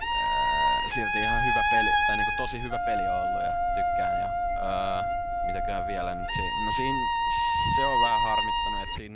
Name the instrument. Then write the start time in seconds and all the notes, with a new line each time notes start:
violin
0.00 A#5
0.90 G#5
2.69 F5
6.28 A#5